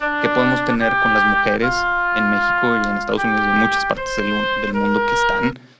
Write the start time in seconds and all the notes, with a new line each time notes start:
0.00 D4
0.79 G4
1.60 F4
3.15 G4
3.96 C5
4.73 A#4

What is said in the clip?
que podemos tener con las mujeres en México y en Estados Unidos y en muchas partes del, del mundo que están